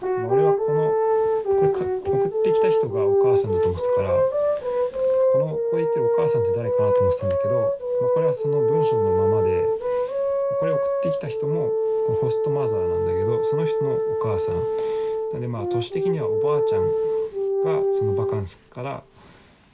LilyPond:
\new Staff \with { instrumentName = "horn" } { \time 4/4 \tempo 4 = 104 fis'8 g'8 a'4. g'8 fis'8 g'8 | a'4 g'4 a'8 b'8 c''8 d''8 | b'8 c''4 ais'2 b'8~ | b'8 cis''4 b'4 a'4.~ |
a'4 b'8 cis''2 a'8~ | a'1~ | a'2. f'8 g'8 | a'2 g'2 | }